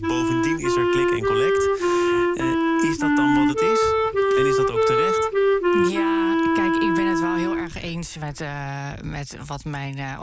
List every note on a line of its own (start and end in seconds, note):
0.00 0.59 E4
0.61 1.20 F4
1.20 1.79 G4
1.79 2.37 F4
2.37 2.96 E4
2.97 3.53 D4
3.53 4.12 A4
4.13 4.72 G4
4.72 5.31 A4
5.32 5.61 G4
5.61 5.90 F4
5.92 7.68 E4